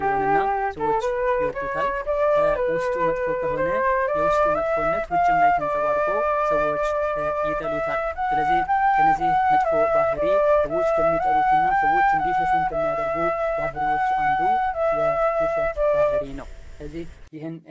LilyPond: \new Staff \with { instrumentName = "flute" } { \time 4/4 \tempo 4 = 118 g'4. a'8 b'4 cis''4 | d''4 b'2 c''4 | d''4 e''4 f''4 d''4~ | d''2. e''4 |
fis''4 g''4 fis''4 e''4 | d''4 e''4 fis''4 g''4 | fis''4 e''2 fis''4~ | fis''4 e''2 d''4 | }